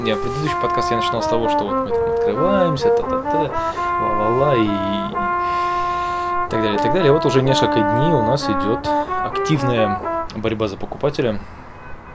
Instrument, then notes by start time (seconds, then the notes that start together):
trombone
0.00 G4
0.46 F4
1.19 D#4
1.42 D4
1.67 C4
1.88 A#3
2.33 C4
2.79 A#3
3.04 C4
3.23 D4
3.51 E4
3.75 F4
4.66 E4
5.14 F4
6.49 E4
6.74 D4
6.97 E4
7.46 D4
8.39 C#4
8.83 D4
9.07 F#4
9.32 G4
9.56 C#4
9.76 F#4
10.04 E4